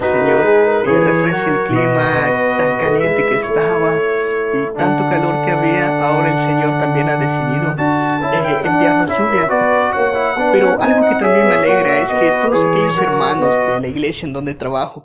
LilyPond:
<<
  \new Staff \with { instrumentName = "trumpet" } { \time 4/4 \tempo 4 = 139 b'2 cis''2 | dis''2. e''4 | cis''2. fis''4~ | fis''1~ |
fis''2 a''4. g''8 | fis''4 e''4 d''4 fis''4~ | fis''4 gis''8 fis''8 e''4 fis''8 e''8 | dis''4 cis''2 dis''4 | }
  \new Staff \with { instrumentName = "horn" } { \time 4/4 fis'4 gis'8 ais'8 b'4 ais'4 | b'1 | a'1~ | a'1~ |
a'1~ | a'4. ais'8 b'4 cis''4 | b'4 dis''4 cis''2 | b'2 ais'4 b'4 | }
  \new Staff \with { instrumentName = "trombone" } { \time 4/4 dis'2 gis'4 fis'4~ | fis'2. e'4~ | e'2. d'4~ | d'1~ |
d'2 fis'4 e'4 | d'4 e'4 fis'4. e'8 | d'8 cis'8 dis'4 gis'4 fis'4~ | fis'4 gis'4 fis'2 | }
  \new Staff \with { instrumentName = "tuba" } { \time 4/4 b8 ais8 gis4 e4 fis4 | b,4 b4. a8 gis4 | a2. d4~ | d1~ |
d2 d'4 cis'4 | d'4 cis'4 b4 ais4 | b4 c'4 cis'8 b8 ais4 | b4 e4 fis4 b4 | }
>>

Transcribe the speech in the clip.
Señor eh, refresque el clima tan caliente que estaba y tanto calor que había. Ahora el Señor también ha decidido eh, enviarnos lluvia. Pero algo que también me alegra es que todos aquellos hermanos de la iglesia en donde trabajo